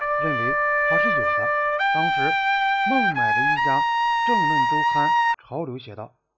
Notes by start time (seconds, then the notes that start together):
0.00 D5
1.79 G5
3.14 G#5
3.57 A#5